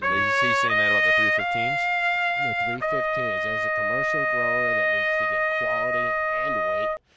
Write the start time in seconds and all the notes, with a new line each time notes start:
0.02 C#5
0.68 D#5
1.38 F5
2.80 D#5